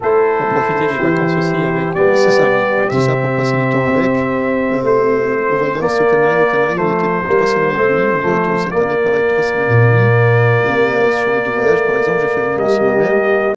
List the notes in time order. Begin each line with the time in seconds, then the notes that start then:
0.00 A3 E4 A4 C5
0.98 E3 G4
1.94 G3 B3 D5
2.89 C3 C4 E5
3.86 C4
4.82 A3 F4 C5
5.79 A#3 D5
6.75 F3 A3 C5
7.26 G3 A#3
7.75 A3 C4
8.21 F3 A3
8.70 A#3 D5
9.68 A#2
10.67 A#3
11.60 A3
12.56 G3 G4 D#5